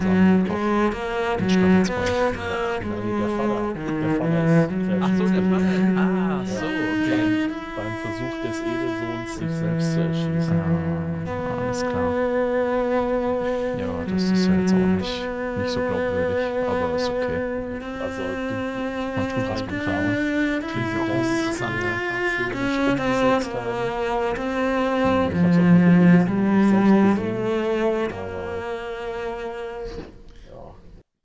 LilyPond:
\new Staff \with { instrumentName = "cello" } { \time 4/4 \tempo 4 = 64 fis8 gis8 ais8 fis8 b8 ais8 gis4 | dis8 e8 fis2 dis'4 | e'2 e2 | b2. fis4 |
b2. c'4~ | c'4 d'4 e'4 f'4 | cis'8 c'8 ais4 c'4 f4 | g4 a4 ais2 | }